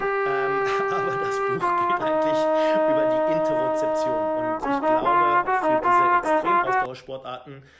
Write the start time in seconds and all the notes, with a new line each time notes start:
0.00 G4
1.61 F4
2.00 D#4
4.63 C#4
4.81 D#4
5.04 F4
5.46 F#4
5.62 D#4
5.83 F4
6.24 D#4
6.45 F4
6.66 F#4